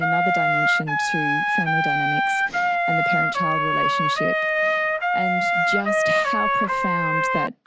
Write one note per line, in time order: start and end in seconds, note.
0.00 0.83 F5
0.86 1.65 G#5
1.65 2.48 G5
2.52 3.34 F5
3.34 4.15 C#5
4.15 4.98 D#5
5.00 5.84 F5
5.85 6.24 D#5
6.24 6.66 C#5
6.67 7.47 C5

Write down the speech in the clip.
another dimension to family dynamics and the parent child relationship and just how profound that